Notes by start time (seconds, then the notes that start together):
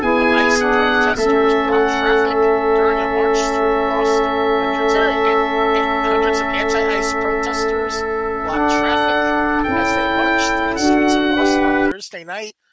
0.00 B3 E4 G#4 G#5
0.58 D4 F#5
1.16 A3 C#4 A4 E5
1.71 F#5
2.29 E5
8.51 D4 F#5
9.63 C#4 E4 G5
10.75 D4 F#4 F#5
11.35 G4 B4